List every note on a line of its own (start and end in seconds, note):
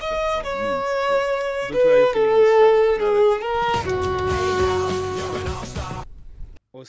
0.00 0.43 D#5
0.43 1.71 C#5
1.73 2.14 B4
2.14 2.99 A4
2.99 3.41 G#4
3.41 3.84 A#4
3.85 5.56 F#4